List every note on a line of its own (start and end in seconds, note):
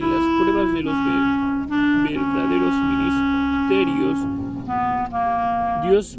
0.00 0.83 E4
0.83 1.68 C#4
1.68 2.11 D4
2.12 4.66 C#4
4.66 5.08 B3
5.10 5.96 A#3